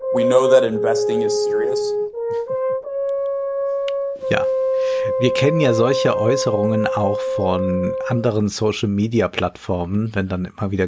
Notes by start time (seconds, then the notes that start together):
0.00 C5
0.68 G#4
2.12 A#4
2.46 C5
2.83 C#5
4.20 C5